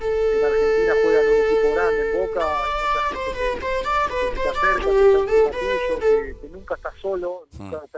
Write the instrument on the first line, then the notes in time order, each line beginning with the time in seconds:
viola
0.00 A4
2.40 D5
3.14 C5
3.34 B4
3.61 C5
3.84 D5
4.09 B4
4.36 C5
4.54 D5
4.81 G4
5.27 A4
5.52 B4
6.00 A4